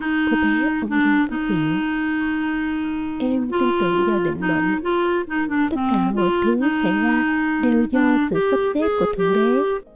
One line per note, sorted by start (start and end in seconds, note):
0.00 0.87 D#4
0.87 1.28 D4
1.28 3.47 D#4
3.49 4.37 F4
4.37 4.81 D#4
4.81 5.25 F4
5.26 5.47 D#4
5.47 5.69 D4
5.72 6.13 C4
6.13 6.57 F4
6.58 7.89 D#4
7.90 8.31 D4
8.31 8.75 G4
8.78 9.15 G#4
9.15 9.81 G4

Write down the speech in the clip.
cô bé ung dung phát biểu. Em tin tưởng vào định mệnh. Tất cả mọi thứ xảy ra đều do sự sắp xếp của thượng đế